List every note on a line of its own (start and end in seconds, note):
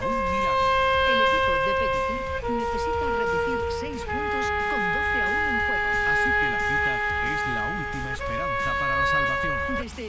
0.00 2.42 C5
2.42 4.06 A#4
4.06 8.17 G#4
8.19 9.83 C#5